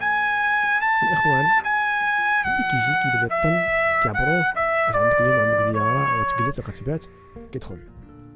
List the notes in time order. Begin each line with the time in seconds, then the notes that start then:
0.00 G#5
0.80 A5
1.64 G#5
2.44 F#5
3.29 E5
4.13 F#5
4.55 E5
4.93 D5
5.73 C#5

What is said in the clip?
الإخوان اللي كيجي كيدير لي الطن كيعبروه أش عندك اليوم عندك زيارة غتجلس غتبات كيدخل.